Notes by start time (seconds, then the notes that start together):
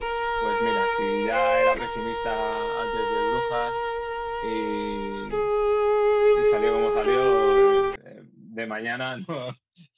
0.00 A#4
1.32 C5
1.78 A#4
5.29 G#4
7.05 G4